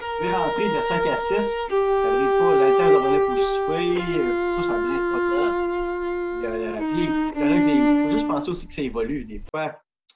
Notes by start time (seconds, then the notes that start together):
0.00 A#4
1.69 G4
3.97 F4
6.77 D#4
7.32 D4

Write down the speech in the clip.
Tu peux rentrer de 5 à 6, ça ne brise pas. Vous avez le temps de revenir pour souper. Ça, ça brise pas trop. Il puis, il y en a des. Il faut juste penser aussi que ça évolue. Des fois,